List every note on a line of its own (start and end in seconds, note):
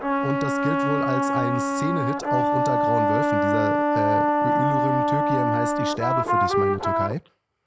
0.00 2.22 C#4
2.23 5.98 D4
5.98 6.26 E4
6.27 6.49 F4
6.49 6.77 G4
6.83 7.11 E4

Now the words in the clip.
Und das gilt wohl als ein Szenehit auch unter Grauen Wölfen. Dieser äh, Ölürüm Türkiem heißt Ich sterbe für dich, meine Türkei.